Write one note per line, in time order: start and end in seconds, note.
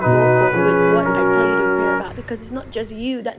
0.00 0.53 B2
0.00 0.53 D#4
0.00 0.53 F#4
0.00 1.01 B4
0.53 1.03 F3
0.53 2.04 C#4
0.53 1.04 G#4
1.04 2.06 F#3
1.04 2.05 F#4
1.04 2.05 A#4